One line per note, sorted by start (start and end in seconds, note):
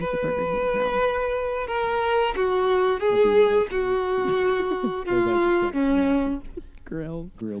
0.00 1.67 B4
1.67 2.34 A#4
2.35 2.99 F#4
2.99 3.67 G#4
3.71 5.05 F#4
5.05 5.72 F4
5.72 6.40 C#4